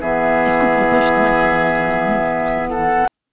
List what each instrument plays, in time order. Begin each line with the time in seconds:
0.00 bassoon E3, clarinet B3, oboe G#4, flute E5
2.69 oboe A4, flute F#5